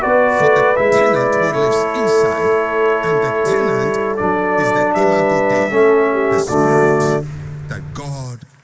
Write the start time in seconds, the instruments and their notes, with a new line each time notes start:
0.00 tuba B3, trombone F#4, horn B4, trumpet D5
0.38 tuba A3
0.76 tuba G#3, trombone E4, trumpet E5
1.15 trumpet D5
1.53 tuba A3, horn A4, trumpet C#5
3.44 tuba G3
4.16 tuba F#3, trombone D4, trumpet D5
4.94 tuba G3, horn B4, trumpet E5
5.70 tuba A3, trombone C#4, horn A4
6.12 horn G4
6.47 tuba D3, trombone A3, horn F#4, trumpet D5